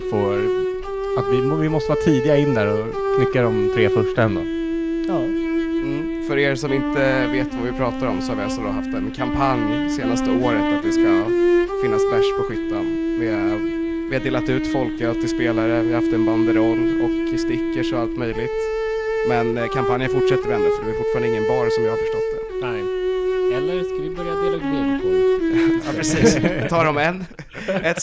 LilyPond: \new Staff \with { instrumentName = "viola" } { \time 4/4 \tempo 4 = 72 fis'4 g'4 a'4. g'8 | fis'4 e'2. | d'4 c'2 d'4 | c'8 d'8 e'8 f'8 g'4 e'4~ |
e'4 dis'4 e'2~ | e'2 a'4. g'8 | fis'8 gis'8 a'2 fis'4~ | fis'4 g'8 cis'8 fis'8 e'8 dis'4 | }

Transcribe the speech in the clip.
får, att vi, vi måste vara tidiga in där och knycka de tre första ändå. Ja, Mm. För er som inte vet vad vi pratar om så har vi alltså då haft en kampanj senaste året att det ska finnas bärs på skyttan. Med, vi har delat ut folköl till spelare, vi har haft en banderoll och stickers och allt möjligt. Men eh, kampanjen fortsätter vi ändå för det är fortfarande ingen bar som jag har förstått det. nej. Eller ska vi börja dela ut vegokorv? Ja precis, tar dem en, ett